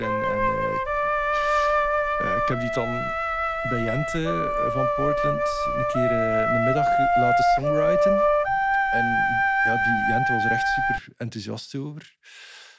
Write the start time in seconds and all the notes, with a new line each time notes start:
0.00 C5
0.85 D5
2.50 E5
4.24 D5
5.93 E5
6.75 F5
7.61 D5
8.44 G5